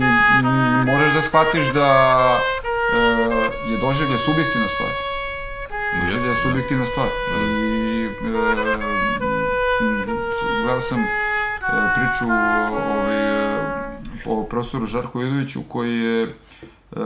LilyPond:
\new Staff \with { instrumentName = "oboe" } { \time 4/4 \tempo 4 = 137 gis'4 dis'4 gis'4 ais'8 c''8 | cis''4 c''4 ais'4. c''8 | cis''1~ | cis''4 gis'4 cis''4 b'4~ |
b'2. ais'8 b'16 c''16 | cis''4 b'2 ais'4~ | ais'4 gis'4. fis'4. | f'4 cis'2. | }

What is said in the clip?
m, moraš da shvatiš da e, je doživlje subjektivna stvar. Doživlje je da. subjektivna stvar. Da. I e, gledao sam e, priču o, ovaj, e, o profesoru Žarku Vidoviću koji je e,